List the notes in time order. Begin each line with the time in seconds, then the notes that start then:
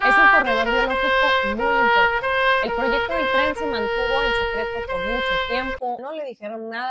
0.00 G4
0.45 C5
0.65 A#4
0.89 C5
1.58 A#4
2.22 C5
2.67 A#4
3.09 C5
3.55 A#4
4.88 C5